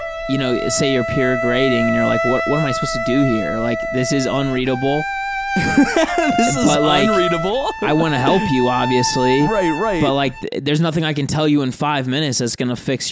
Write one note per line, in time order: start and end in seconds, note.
0.00 4.60 E5
4.65 6.07 G5
6.07 6.54 F5
6.54 7.51 E5
7.53 10.43 A5